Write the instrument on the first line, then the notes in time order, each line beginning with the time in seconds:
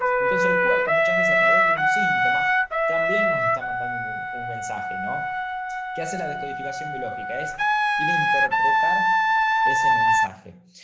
trumpet
0.00 B4
0.86 E5
1.76 F#5
2.70 E5
3.59 F#5
7.58 G#5
8.50 A5